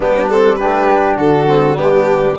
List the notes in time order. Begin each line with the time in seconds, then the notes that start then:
0.00 G3 B3 D4 G4
0.29 C4 A4
0.55 D4 G4 B4
1.16 D3 F#4 A4
1.47 C4
1.76 G3 B3 D4 G4